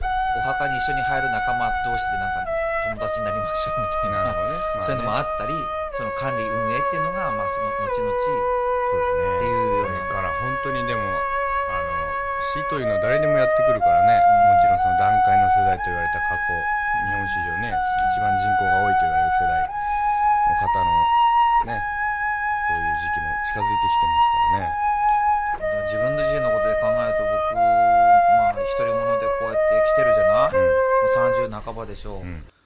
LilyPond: \new Staff \with { instrumentName = "flute" } { \time 4/4 \tempo 4 = 61 fis''2~ fis''8 e''8 dis''4~ | dis''2 cis''2 | b'2 cis''2~ | cis''4 dis''4 f''4 fis''4 |
gis''2 fis''2 | gis''4 ais''4 gis''2 | ais''4 gis''4 dis''2 | f''4 cis''4 dis''4 c''4 | }